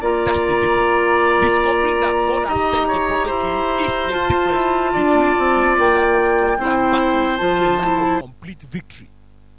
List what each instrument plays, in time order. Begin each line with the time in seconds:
0.00 bassoon A#3, clarinet F4, oboe D5, flute A#5
2.47 bassoon D#4, clarinet G4, oboe D#5
2.87 oboe C#5
3.26 bassoon E4, oboe C5
4.10 clarinet F4, bassoon F4, flute A5
4.52 bassoon E4
4.92 bassoon D4, oboe D5
5.38 bassoon C4
5.78 bassoon A#3, flute G5
6.57 bassoon C4, clarinet E4, oboe C5
7.37 bassoon F3, clarinet F4, flute A5
7.82 clarinet E4